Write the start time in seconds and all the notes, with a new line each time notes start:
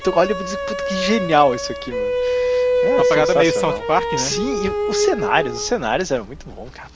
0.00 C#5
1.90 B4
3.79 A#4
4.29 G#4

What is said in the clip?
Tu olha e diz, puta que genial isso aqui, mano. É, uma parada meio South Park, né? Sim, e os cenários, os cenários eram muito bons, cara.